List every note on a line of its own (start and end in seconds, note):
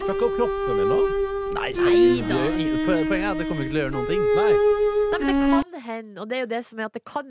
0.00 1.74 G4
1.75 2.18 F4
2.19 3.92 D#4
3.92 5.20 G#4
5.20 5.62 C#4